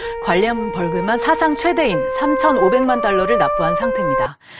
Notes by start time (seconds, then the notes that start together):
0.00 A#4
1.90 C5
2.86 D5
3.81 C5